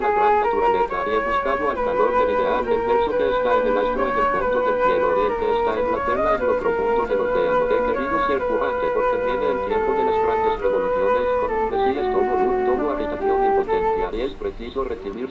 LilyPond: \new Staff \with { instrumentName = "flute" } { \time 4/4 \tempo 4 = 136 gis'4 ais'4 cis''2 | b'2 ais'4 b'4~ | b'4 cis''4 b'2 | ais'4 b'8 cis''8 dis''8 b'8 ais'4 |
b'2 cis''4 b'4~ | b'2 a'2 | b'2 a'8 g'8 fis'4~ | fis'4 d'4 g'4 a'4 | }